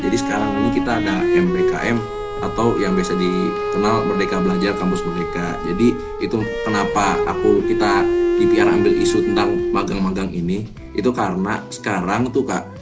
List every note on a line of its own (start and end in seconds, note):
0.00 0.87 C#4
0.90 1.19 D#4
1.19 1.46 F4
1.46 1.75 F#4
1.78 6.41 G#4
6.41 6.99 A#4
7.00 7.29 G#4
7.31 7.60 F#4
7.61 9.94 F4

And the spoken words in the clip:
Jadi sekarang ini kita ada MBKM atau yang biasa dikenal Merdeka Belajar Kampus Merdeka. Jadi itu kenapa aku kita di PR ambil isu tentang magang-magang ini itu karena sekarang tuh kak